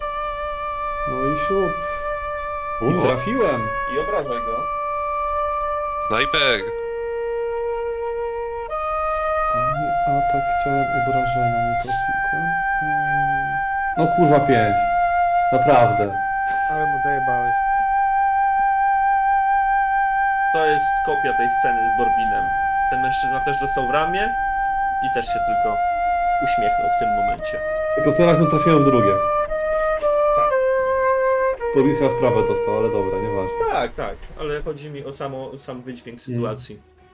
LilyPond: \new Staff \with { instrumentName = "flute" } { \time 4/4 \tempo 4 = 57 d''2. cis''4 | d''2~ d''16 ais'4.~ ais'16~ | ais'16 dis''4 f''2 g''8.~ | g''4~ g''16 f''2 g''8.~ |
g''1~ | g''1 | f''2 dis''4 d''4 | dis''8 d''8 c''4 ais'2 | }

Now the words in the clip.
No i siup. I O. trafiłem. I obrażaj go. Snajper! A nie atak, chciałem obrażenia, nie to klikłem. Eee... No kurwa 5. Naprawdę. Ale mu dojebałeś. To jest kopia tej sceny z Borbinem. Ten mężczyzna też dostał w ramię i też się tylko uśmiechnął w tym momencie. Tylko tym razem trafiłem w drugie. Tak. Chyba w prawe dostał, ale dobra, nieważne. Tak, tak, ale chodzi mi o samo, sam wydźwięk sytuacji.